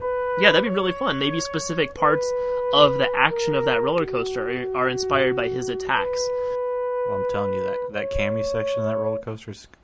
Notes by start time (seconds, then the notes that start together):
0.00 B4
0.64 C#5
1.97 B4
3.28 A#4
3.97 F#4
5.94 B4
7.92 C#5